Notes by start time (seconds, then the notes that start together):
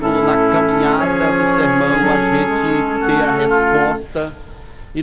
0.00 A2 C#4 E4 A4
0.98 F3 G#4 C#5
2.00 F#3 A4
2.48 G#3
3.00 A3 F#4
3.48 F4